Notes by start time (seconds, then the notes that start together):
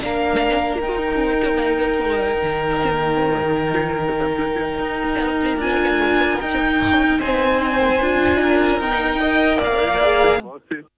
0.00 A#3 D4 A#4 F5
0.80 D#4 G5
2.42 D#3
4.78 D#4
5.57 D4 F4 G#5
6.40 D#4 G5
7.19 C4 C5 G#5
8.00 D4 F4
8.42 A#4
8.79 D#4 G5
9.19 A#4 D#5
9.58 A#3 D5 F5
10.01 G#4